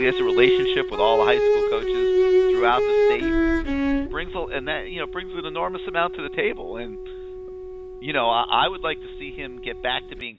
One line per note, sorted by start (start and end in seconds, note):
0.00 0.89 F#4
0.92 1.81 G#4
1.81 2.72 F#4
2.72 3.18 G#4
3.20 3.65 E4
3.65 4.06 C#4
4.06 10.20 F#4